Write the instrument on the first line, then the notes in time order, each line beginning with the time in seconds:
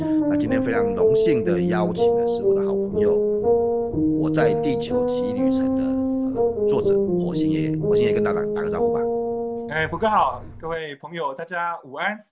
tuba
0.00 D#4
0.20 D4
0.49 C4
0.73 A#3
0.97 A3
1.44 F3
1.97 A#3
2.41 G3
2.93 G#3
3.43 A#3
3.92 D#3
4.38 A#3
4.89 B3
5.36 C4
6.35 A#3
6.55 G#3
6.83 G3
7.07 F3
7.31 D#3
7.81 G#3
8.77 A#3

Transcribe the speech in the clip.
那今天非常荣幸的邀请的是我的好朋友，我在地球奇旅程的呃作者火星爷爷，火星爷爷跟大家打个招呼吧。哎，胡哥好，各位朋友大家午安。